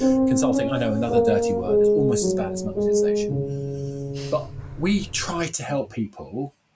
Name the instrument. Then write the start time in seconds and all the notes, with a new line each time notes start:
tuba
0.00 C4
0.52 C#4
1.10 A#3
1.66 G#3
2.21 F#3
2.75 G#3
3.29 C#3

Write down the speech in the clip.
consulting. I know another dirty word is almost as bad as monetization, but we try to help people